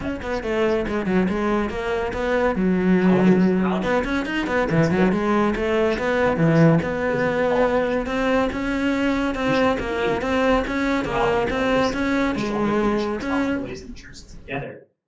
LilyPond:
\new Staff \with { instrumentName = "cello" } { \time 4/4 \tempo 4 = 141 cis'8 b8 a4 gis8 fis8 gis4 | ais4 b4 fis2~ | fis4 b8 cis'8 dis'8 b8 e8 fis8 | gis4 a4 b4 e4 |
b2. c'4 | cis'2 c'4 ais4 | c'4 cis'4 ais4 c'4 | cis'4 gis2 cis'4 | }